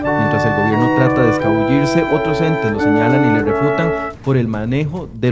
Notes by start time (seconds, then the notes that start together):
0.00 D3 F#4 D5 A5
0.71 D#4 B4 A#5
1.05 D5
1.40 E4 G5
2.06 C#4 A4
2.74 D4 F#5
3.44 A3 C#4 E5